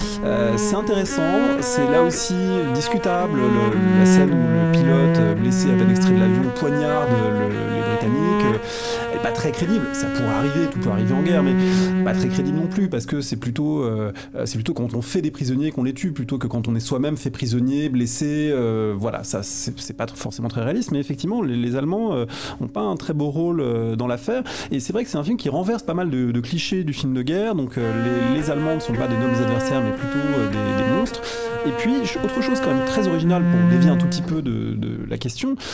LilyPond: \new Staff \with { instrumentName = "cello" } { \time 4/4 \tempo 4 = 56 gis4 cis'8 b8 ais4 gis8 fis8 | e4 fis4 b4 ais8 gis8 | ais4 cis'4 fis2 | cis'1~ |
cis'1~ | cis'1~ | cis'2 c'8 ais8 c'4 | cis'8 c'8 ais4 c'4 f4 | }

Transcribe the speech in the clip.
euh, c'est intéressant, c'est là aussi discutable. le- la scène où le pilote euh, blessé à peine extrait de l'avion poignarde le- les Britanniques, euh, elle est pas très crédible. Ça pourrait arriver, tout peut arriver en guerre, mais pas très crédible non plus parce que c'est plutôt, euh, euh, c'est plutôt quand on fait des prisonniers qu'on les tue plutôt que quand on est soi-même fait prisonnier, blessé. euh, voilà, ça c'est pas forcément très réaliste, mais effectivement, les, les Allemands euh, ont pas un très beau rôle euh, dans l'affaire. Et c'est vrai que c'est un film qui renverse pas mal de, de clichés du film de guerre. Donc euh, les, les Allemands ne sont pas des nobles adversaires, mais plutôt euh, des, des monstres. Et puis autre chose quand même très originale pour dévier un tout petit peu de, de la question,